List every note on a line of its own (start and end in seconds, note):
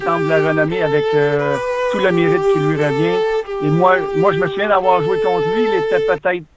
0.00 0.68 G4
0.70 1.39 A4
1.39 2.08 B4
2.08 2.75 G4
2.75 3.44 A4
3.45 4.82 G4
4.82 6.18 A4